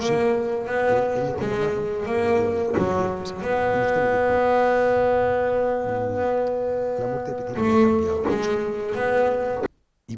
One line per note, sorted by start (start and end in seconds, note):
0.00 0.66 A#3
0.66 1.35 B3
1.40 2.06 G#3
2.06 2.75 A#3
2.77 3.41 F#3
3.41 7.55 B3
7.56 8.25 A3
8.28 8.95 G#3
8.95 9.64 B3